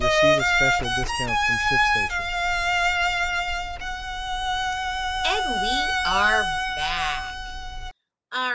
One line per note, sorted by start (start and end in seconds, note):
0.00 0.39 D#5
0.39 0.81 F5
0.84 1.05 F#5
1.07 1.27 A#5
1.27 2.09 G#5
2.09 3.78 F5
3.80 7.91 F#5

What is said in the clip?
receive a special discount from ShipStation. And we are back. All